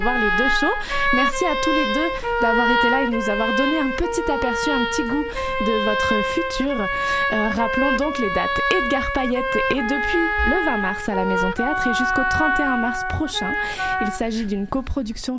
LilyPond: \new Staff \with { instrumentName = "oboe" } { \time 4/4 \tempo 4 = 135 gis'2 cis''4 c''4~ | c''4 ais'2 c''4~ | c''4 ais'2. | c''2. cis''4~ |
cis''4 c''4 cis''2~ | cis''4 c''4 gis'2~ | gis'4 ais'4 fis'2~ | fis'2 gis'4 fis'4 | }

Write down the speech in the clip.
voir les deux shows. Merci à tous les deux d'avoir été là et nous avoir donné un petit aperçu, un petit goût de votre futur. Euh, rappelons donc les dates. Edgar Payette est depuis le 20 mars à la Maison Théâtre et jusqu'au 31 mars prochain. Il s'agit d'une coproduction